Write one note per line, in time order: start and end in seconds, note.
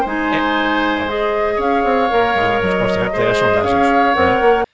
0.00 1.57 G#3
0.00 1.07 D#4
0.00 1.54 C5
0.06 1.08 G#5
1.07 2.09 G#4
1.07 1.59 D#5
1.56 1.83 C#4
1.56 3.10 C#5
1.56 2.62 F5
1.83 2.09 C4
2.09 2.34 A#3
2.09 3.12 A#4
2.34 2.60 G#3
2.61 3.12 F#3
2.61 3.63 D#5
3.12 3.62 G#3
3.12 4.14 G#4
3.12 3.63 C5
3.62 4.14 C#4
3.62 4.64 C#5
3.62 4.14 F5
4.14 4.41 C4
4.14 4.64 A#4
4.14 4.64 F#5
4.41 4.64 A#3